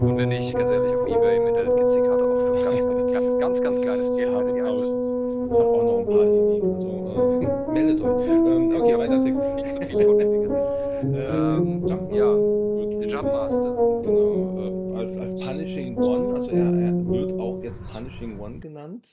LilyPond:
\new Staff \with { instrumentName = "tuba" } { \time 4/4 \tempo 4 = 109 b,4 b4 ais4 b4~ | b1~ | b2 ais4 gis4 | fis4 b8 cis'8 dis'8 b8 e'4 |
ais8 c'8 cis'4 gis4 cis'4 | cis8 dis8 f8 fis8 gis2 | cis'8 b8 ais8 gis8 fis2~ | fis4 b4 f4 fis4 | }